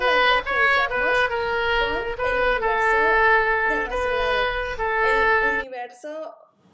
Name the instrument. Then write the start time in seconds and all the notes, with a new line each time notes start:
oboe
0.00 B4
0.45 C#5
0.90 B4
1.29 A#4
2.17 B4
2.60 A4
3.90 B4
4.77 A4